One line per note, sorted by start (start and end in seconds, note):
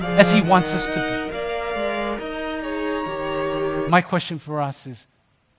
0.00 0.44 F3
0.00 0.45 G#4
0.00 0.44 D5
0.00 0.43 F5
0.43 0.84 D#3
0.43 2.62 A#4
0.43 1.32 D#5
0.43 1.30 F#5
0.84 1.28 D#4
1.30 1.74 A#3
1.30 2.18 D5
1.30 2.17 F5
1.74 2.18 G#3
2.18 3.06 D#4
2.18 2.62 D#5
2.18 3.90 A#5
2.62 3.05 G#4
2.62 3.90 C#5
3.06 3.90 D#3
3.06 3.90 G4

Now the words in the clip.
as He wants us to be. My question for us is